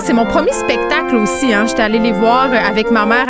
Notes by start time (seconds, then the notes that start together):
0.00 F3 C4 A4 F5
0.23 G3 A#4
0.47 A3 F4 C5 G#5
0.72 A#3
0.93 C4 G5
1.39 C3 E4
1.87 F3 C4 A4 F5
2.80 A#3 C#4 A#4
3.00 G5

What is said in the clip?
C'est mon premier spectacle aussi. Hein. J'étais allée les voir avec ma mère